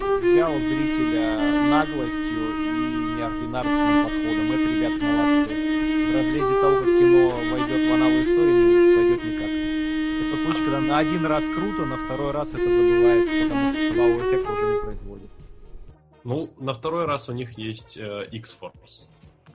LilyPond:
\new Staff \with { instrumentName = "viola" } { \time 4/4 \tempo 4 = 129 g'8 f'8 dis'2 d'4 | dis'2.~ dis'8. d'16~ | d'8. dis'2 d'4 dis'16~ | dis'4.~ dis'16 g'4 f'4 dis'16~ |
dis'16 d'16 dis'4~ dis'16 f'2 dis'16~ | dis'1~ | dis'2. f'4~ | f'8 dis'8 cis'8 dis'8 f'8 fis'8 gis'4 | }